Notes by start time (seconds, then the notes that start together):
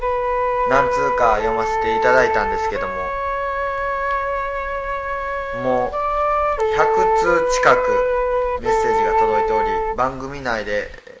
0.00 B4
1.38 A4
2.74 C#5
5.91 D5
6.58 A4
7.24 B4
8.64 A4